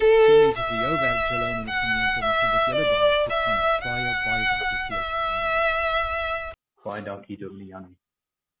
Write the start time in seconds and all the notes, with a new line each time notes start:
0.00 A4
0.55 E5
1.67 F#5
2.21 E5
2.72 D5
3.29 E5
3.81 F#5
4.90 E5